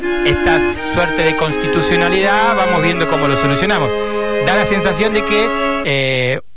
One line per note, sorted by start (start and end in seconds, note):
0.00 0.74 D4
0.00 0.73 F4
0.00 0.75 F4
0.00 0.76 G#5
0.74 1.46 D#4
0.74 2.21 D#4
0.74 1.48 A#4
0.74 1.48 G5
1.46 2.19 C4
1.46 2.19 G#4
1.46 2.21 G#5
2.19 2.92 G#3
2.19 5.85 G#4
2.19 2.91 C5
2.19 2.94 F#5
2.91 3.64 C#4
2.91 3.65 C#5
2.91 3.67 E5
3.64 5.11 G#3
3.64 5.11 D#5
3.70 5.14 C5
5.11 5.85 C#4
5.11 5.85 C#5
5.11 5.84 E5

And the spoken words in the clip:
esta suerte de constitucionalidad, vamos viendo cómo lo solucionamos. Da la sensación de que eh,